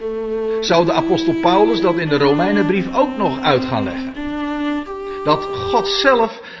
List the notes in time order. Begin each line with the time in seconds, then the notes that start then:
0.00 A3
0.68 E4
2.06 D4
2.73 C4
4.15 D4
4.85 G4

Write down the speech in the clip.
zou de apostel Paulus dat in de Romeinenbrief ook nog uit gaan leggen. Dat God zelf